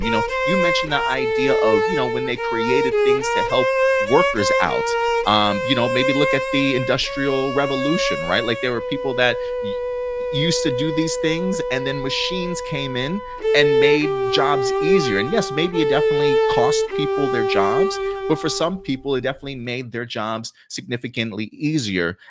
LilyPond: \new Staff \with { instrumentName = "violin" } { \time 4/4 \tempo 4 = 103 ais'8 c''4 ais'8 a'2 | ais'4 gis'8 ais'8 c''4 cis''8 c''8 | ais'4 c''2. | cis''2. b'4~ |
b'1~ | b'2. a'4 | g'2. a'4~ | a'4 g'2. | }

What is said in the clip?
You know, you mentioned the idea of, you know, when they created things to help workers out. Um, you know, maybe look at the industrial revolution, right? Like there were people that used to do these things and then machines came in and made jobs easier. And yes, maybe it definitely cost people their jobs, but for some people, it definitely made their jobs significantly easier.